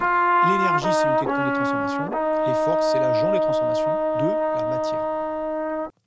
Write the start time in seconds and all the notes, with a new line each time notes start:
0.00 F4
0.83 D#4
1.27 C#4
2.12 D#4